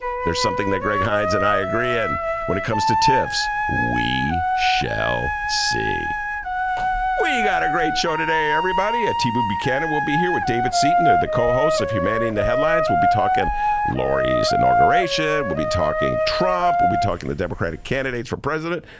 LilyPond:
\new Staff \with { instrumentName = "flute" } { \time 4/4 \tempo 4 = 112 b'4. cis''8 dis''4 e''4~ | e''4 a''4 gis''2 | fis''4 gis''2. | fis''2. ais''4~ |
ais''2 gis''4. fis''8 | f''4 dis''4 cis''4 dis''4 | f''8 fis''8 gis''4 dis''4 f''4 | cis''4 dis''2 f''4 | }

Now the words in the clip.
there's something that Greg Hinz and I agree in when it comes to TIFs. We shall see. We got a great show today, everybody. Uh, Atiba Buchanan will be here with David Seaton, the co-host of Humanity in the Headlines. We'll be talking Lori's inauguration. We'll be talking Trump. We'll be talking the Democratic candidates for president.